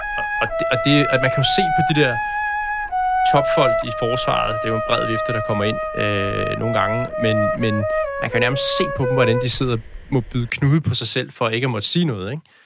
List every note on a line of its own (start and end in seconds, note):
0.00 0.48 G#5
0.48 1.42 E5
1.42 1.90 F#5
1.92 2.88 G#5
2.89 3.35 F#5
3.35 3.83 E5
3.84 6.60 D#5
6.60 7.08 E5
7.09 7.57 D#5
7.59 7.80 C#5
7.80 8.04 D#5
8.04 8.28 C#5
8.30 8.51 B4
8.51 8.99 C#5
9.00 9.48 B4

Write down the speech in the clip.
og, og, det, og, det, at man kan jo se på de der topfolk i forsvaret, det er jo en bred vifte, der kommer ind øh, nogle gange, men, men man kan jo nærmest se på dem, hvordan de sidder må byde knude på sig selv, for ikke at måtte sige noget, ikke?